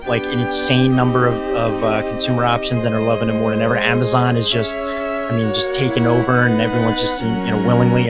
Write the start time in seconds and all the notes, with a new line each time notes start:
0.00 B3 D4 G4 G5
0.90 C4 D#4 D#5
2.71 G#3 G#4 C5
4.49 C#4 C#5 E5
5.41 A#3 F#4 F#5
5.85 E4
6.29 B3 D#4 B4
7.16 C#4 A#4
7.23 F#3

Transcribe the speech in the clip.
like an insane number of of uh, consumer options and are loving it more than ever Amazon is just I mean, just taken over, and everyone just seems, you know, willingly,